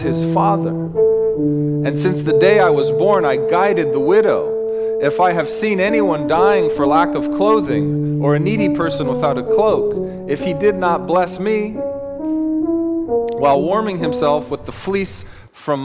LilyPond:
\new Staff \with { instrumentName = "tuba" } { \time 4/4 \tempo 4 = 133 e2 a4 d4~ | d4 a2.~ | a1~ | a4 d'4 a4 d'4~ |
d'4 d2 d'8 cis'8 | b4 a8 gis8 fis4 cis'4 | fis2 cis'4 dis'4 | e'4 ais4 fis4 b4 | }